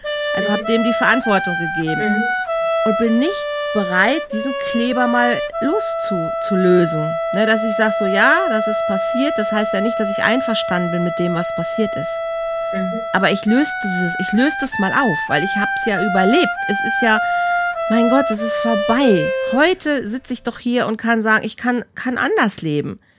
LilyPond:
\new Staff \with { instrumentName = "clarinet" } { \time 4/4 \tempo 4 = 98 d''4 e''4 g''4 fis''4 | e''4 d''2 cis''4 | d''4 e''2.~ | e''1~ |
e''1~ | e''2 fis''4. g''8 | a''4 g''4 f''4 g''4 | f''4 e''4 d''4 c''4 | }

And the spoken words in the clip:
Also habe mhm. dem die Verantwortung gegeben mhm. und bin nicht bereit, diesen Kleber mal loszulösen. Ne, dass ich sage so, ja, das ist passiert. Das heißt ja nicht, dass ich einverstanden bin mit dem, was passiert ist. Mhm. Aber ich löse das, ich löse das mal auf, weil ich habe es ja überlebt. Es ist ja, mein Gott, es ist vorbei. Heute sitze ich doch hier und kann sagen, ich kann, kann anders leben.